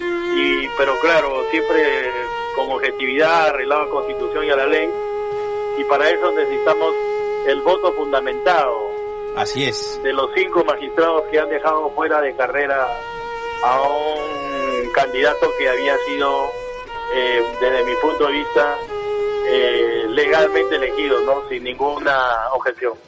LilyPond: \new Staff \with { instrumentName = "violin" } { \time 4/4 \tempo 4 = 89 f'4 ais'4 a'4 ais'4 | gis'1~ | gis'1~ | gis'1~ |
gis'2. ais'4~ | ais'4 cis''4 b'2~ | b'4 ais'4 b'4 ais'4 | gis'2 g'4 gis'4 | }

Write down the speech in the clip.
y pero claro, siempre con objetividad, arreglado a la Constitución y a la ley, y para eso necesitamos el voto fundamentado. Así es. De los cinco magistrados que han dejado fuera de carrera a un candidato que había sido, eh, desde mi punto de vista, eh, legalmente elegido, ¿no? Sin ninguna objeción.